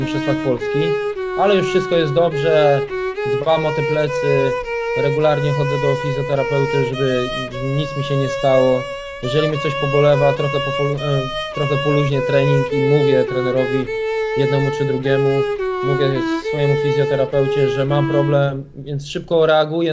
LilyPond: \new Staff \with { instrumentName = "violin" } { \time 4/4 \tempo 4 = 104 dis'4 gis'4 fis'2 | gis'4 fis'8 gis'8 ais'4 b'4 | ais'4 b'2 ais'4 | dis''4 cis''2. |
d''8 cis''4 b'8 cis''4 dis''4 | cis''4 b'4 a'4 fis'8 gis'8 | a'2 gis'4 fis'4 | e'8 a'4. gis'4 e'4 | }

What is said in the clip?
Mistrzostwach Polski, ale już wszystko jest dobrze, dbam o te plecy, regularnie chodzę do fizjoterapeuty, żeby, żeby nic mi się nie stało. Jeżeli mi coś pobolewa, trochę, po, trochę poluźnię trening i mówię trenerowi jednemu czy drugiemu, mówię swojemu fizjoterapeucie, że mam problem, więc szybko reaguję